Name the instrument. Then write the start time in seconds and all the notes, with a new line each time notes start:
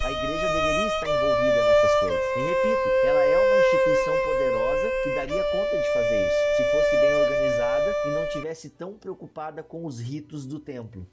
violin
0.00 D#5
1.05 D5
2.09 C5
5.29 D5